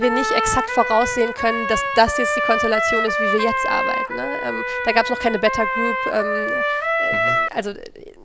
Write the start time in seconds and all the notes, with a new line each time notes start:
0.00 A4
0.67 B4
1.36 C#5
2.05 D5
2.72 E5
3.07 D5
3.38 C5
4.09 B4
5.44 C5
6.18 D5
6.81 E5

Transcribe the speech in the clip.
wir nicht exakt voraussehen können, dass das jetzt die Konstellation ist, wie wir jetzt arbeiten. Ne? Ähm, da gab es noch keine Better Group. Ähm, äh, mhm. Also